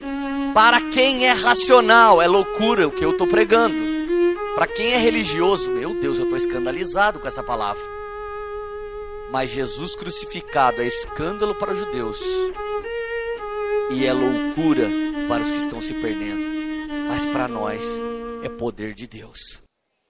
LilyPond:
\new Staff \with { instrumentName = "viola" } { \time 4/4 \tempo 4 = 103 cis'4 dis'4 fis'2 | gis'4 fis'8 f'8 dis'4 f'8 gis'8 | ais'8 dis'8 gis'8 fis'8 f'2 | gis'1~ |
gis'2 ais'4 gis'4~ | gis'4 fis'8 gis'8 ais'4 gis'4 | d'4 dis'4 d'4 dis'4~ | dis'4 d'4 ais2 | }